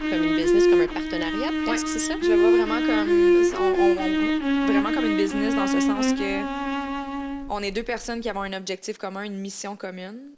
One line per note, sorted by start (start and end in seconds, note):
0.00 0.42 D#4
0.42 0.86 F4
0.90 2.21 D#4
2.21 2.65 F4
2.66 3.06 D#4
3.06 3.50 F4
3.54 3.75 F#4
3.75 3.97 F4
3.98 4.40 D#4
4.40 4.83 C#4
4.83 5.27 D#4
5.30 5.95 C#4
5.95 6.15 C4
6.15 7.48 C#4